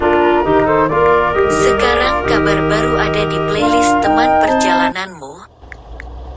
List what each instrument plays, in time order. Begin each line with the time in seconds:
0.00 tuba A#3, trombone D4, clarinet F4, flute A#4
0.44 tuba D#3, trombone D#4, clarinet G4
0.65 clarinet A4, flute C5
0.88 tuba A#3, trombone F4, clarinet A#4, flute D5
1.33 tuba G3, trombone G4, flute D#5
1.47 tuba D#3
1.58 tuba G3
1.77 tuba A#3, trombone G#4, flute D5
2.03 trombone F4
2.22 tuba D#3, trombone G4, flute D#5
3.57 tuba D4, trombone F4, flute F5
4.03 tuba D#4, trombone D#4, flute G5
4.46 tuba C4, clarinet C5, flute A5